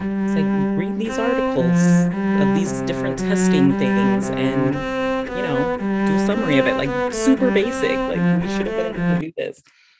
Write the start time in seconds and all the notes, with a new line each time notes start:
0.00 G3
1.08 C4
1.58 F3
2.12 G3
2.64 C3
3.17 F#3
3.70 G3
4.21 C3
4.73 C4
5.27 B3
5.79 G3
6.33 C4
6.85 B3
7.11 A3
7.38 G3
7.62 C4
8.14 F3
8.44 G3
8.66 A3
8.96 F3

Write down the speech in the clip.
it's like, read these articles of these different testing things and you know, do a summary of it, like super basic. Like we should have been able to do this.